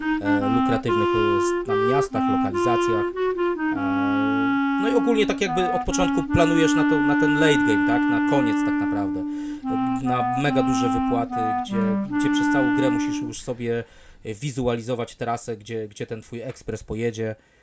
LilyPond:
\new Staff \with { instrumentName = "clarinet" } { \time 4/4 \tempo 4 = 144 dis'8 d'8 c'4 f'2 | g'4 c'4 f'4. fis'8 | f'8 dis'8 cis'2.~ | cis'4 b4 cis'4 d'4~ |
d'1~ | d'2. c'4 | b4 c'2 b4 | g4 d'2. | }